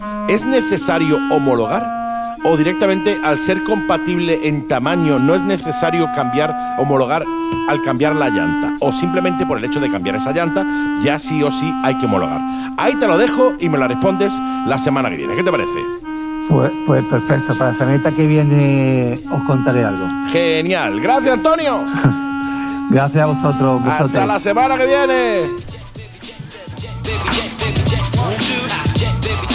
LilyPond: \new Staff \with { instrumentName = "clarinet" } { \time 4/4 \tempo 4 = 75 gis8 dis'8 cis'4 ais4 dis'4~ | dis'2 cis'4 b4~ | b4 e'4 d'4 c'4 | d'8 c'8 d'4 c'2 |
d'4 c'2 f'4 | dis'1 | cis'2 dis'4 cis'4~ | cis'4 c'4 cis'8 dis'8 f'4 | }